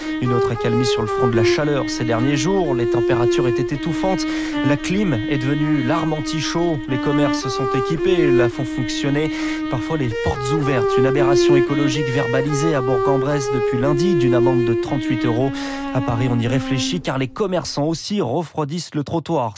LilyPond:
\new Staff \with { instrumentName = "viola" } { \time 4/4 \tempo 4 = 113 dis'8 g'8 gis'4 g'8 f'8 dis'4~ | dis'4 f'2 dis'4~ | dis'8 d'8 dis'2.~ | dis'4 d'4 g'4 f'4 |
dis'2. ais'8 gis'8 | g'4 f'4 dis'8 ais'4 gis'8 | g'4 gis'4 f'2 | dis'4 cis'2 c'4 | }